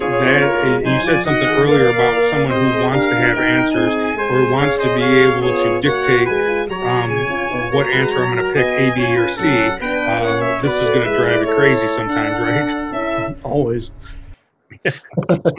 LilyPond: <<
  \new Staff \with { instrumentName = "violin" } { \time 4/4 \tempo 4 = 144 cis''2 gis''4 fis''4 | f''2 dis''4 f''4 | g''4 gis''2 f''8 dis''8 | f''4 cis''4 fis''4 gis''4 |
ais''4 gis''4. ais''4.~ | ais''8 gis''2 fis''4 g''8~ | g''8 fis''8 e''8 d''4 e''8 d''8 cis''8~ | cis''4 fis''2 e''4 | }
  \new Staff \with { instrumentName = "trumpet" } { \time 4/4 gis'4 ais'4 c''8 d''8 dis''4 | d''2 c''4 ais'4~ | ais'4 gis'4 c''4 cis''8 c''8 | cis''4 gis'4 cis''4 b'4 |
cis''2. b'8 cis''8 | ais'8 dis''4 cis''8 b'8 a'4 b'8~ | b'8 cis''4 b'2 a'8~ | a'1 | }
  \new Staff \with { instrumentName = "horn" } { \time 4/4 f'2 dis'8 f'8 fis'8 gis'8 | ais'2 g'8 gis'8 g'8 f'8 | dis'2 gis'2~ | gis'4 f'4 fis'4. f'8 |
fis'4 gis'8 f'8 dis'16 f'16 fis'4.~ | fis'4. f'4 cis'4 d'8~ | d'8 cis'4 fis'4 e'4.~ | e'4 d'2 e'4 | }
  \new Staff \with { instrumentName = "tuba" } { \time 4/4 cis'8 c'8 ais8 gis8 fis8 f8 dis4 | ais2 c'4 d'4 | dis'4 c'4 gis4 cis'4~ | cis'4 b4 ais4 gis4 |
fis4 cis8 cis'8 b8 ais8 gis8 fis8~ | fis8 b4 cis'4 fis4 b8~ | b8 ais4 b8 a8 gis4 a8~ | a4 d'2 cis'4 | }
>>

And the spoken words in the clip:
that you said something earlier about someone who wants to have answers or wants to be able to dictate um, what answer I'm going to pick, A, B, or C. Uh, this is going to drive it crazy sometimes, right? Always.